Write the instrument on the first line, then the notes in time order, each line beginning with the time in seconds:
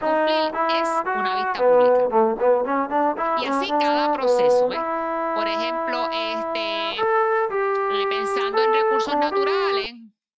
trombone
0.01 D#4
0.53 E4
1.05 F#4
1.57 B3
2.09 A3
2.39 B3
2.65 C#4
2.89 D4
3.17 E4
3.43 C#4
3.68 D4
4.20 B3
4.72 E4
6.97 A4
7.50 G4
8.53 A4
9.08 D4
9.31 G4